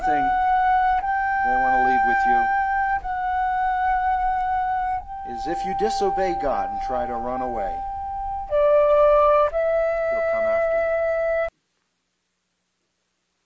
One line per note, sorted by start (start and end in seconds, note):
0.00 1.00 F#5
1.00 3.00 G5
3.01 5.00 F#5
5.00 8.50 G5
8.50 9.50 D5
9.51 11.49 E5